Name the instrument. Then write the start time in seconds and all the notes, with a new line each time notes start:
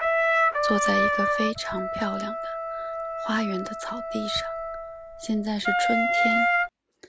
trumpet
0.00 E5
0.53 D5
1.54 E5
5.64 F5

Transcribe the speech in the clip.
坐在一个非常漂亮的花园的草地上，现在是春天。